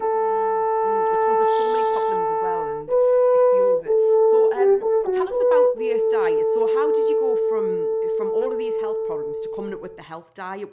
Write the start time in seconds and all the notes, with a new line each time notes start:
0.00 A4
2.88 B4
3.86 A4
4.56 G4
4.81 A4
5.04 F#4
5.30 B4
5.76 A4